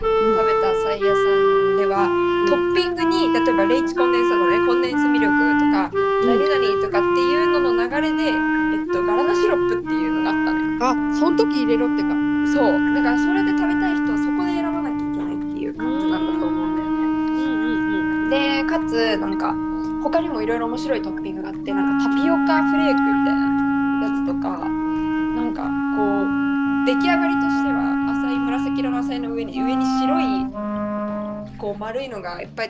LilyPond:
\new Staff \with { instrumentName = "clarinet" } { \time 4/4 \tempo 4 = 61 a'4 g'4 f'4 e'4 | f'4 d'4 g'4 f'4 | dis'4 f'4 dis'4 d'4~ | d'1 |
dis'1~ | dis'2 cis'2~ | cis'4 dis'4 cis'2~ | cis'2 c'4 gis4 | }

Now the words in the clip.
うん食べたアサイ屋さんでは、うんトッピングに例えばレイチコンデンサードねコンデンスミルクとか、うん何々とかっていうのの流れで、えっと、ガラナシロップっていうのがあったのよ。あ、その時入れろってか。そうだからそれで食べたい人はそこで選ばなきゃいけないっていう感じなんだと思うんだよね。うんうんうん。でかつなんか他にもいろいろ面白いトッピングがあってなんかタピオカフレークみたいなやつとかなんかこう出来上がりとしては浅い紫色の浅いの上に上に白いこう丸いのがいっぱい。